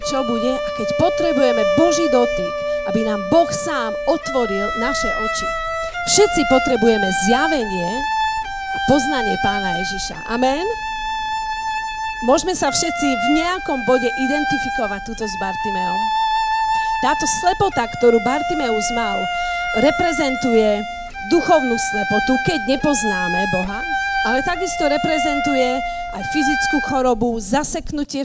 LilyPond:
\new Staff \with { instrumentName = "violin" } { \time 4/4 \tempo 4 = 71 d''1~ | d''4 e''2 f''4 | g''4 a''4 g''2 | a''2. f''4 |
g''2 a''2~ | a''4 f''2.~ | f''4 g''2 gis''4 | g''4 f''2 g''4 | }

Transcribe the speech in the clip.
čo bude a keď potrebujeme Boží dotyk, aby nám Boh sám otvoril naše oči. Všetci potrebujeme zjavenie a poznanie pána Ježiša. Amen? Môžeme sa všetci v nejakom bode identifikovať túto s Bartimeom. Táto slepota, ktorú Bartimeus mal, reprezentuje duchovnú slepotu, keď nepoznáme Boha, ale takisto reprezentuje aj fyzickú chorobu, zaseknutie